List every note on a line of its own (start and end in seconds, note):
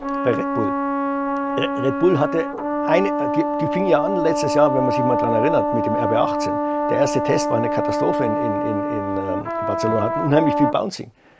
0.00 2.57 C#4
2.59 9.44 D4
9.44 10.30 E4
10.30 10.73 D4